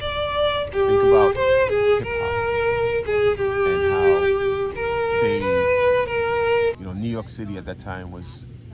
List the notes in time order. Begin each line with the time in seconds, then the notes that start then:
0.00 D5
0.73 G4
1.35 C5
1.69 G#4
2.03 A#4
3.06 G#4
3.37 G4
4.75 A#4
5.40 B4
6.06 A#4